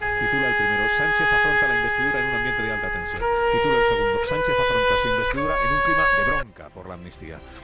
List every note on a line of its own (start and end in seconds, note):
0.00 3.20 G#4
3.20 4.27 A#4
4.27 5.34 B4
5.36 6.43 C#5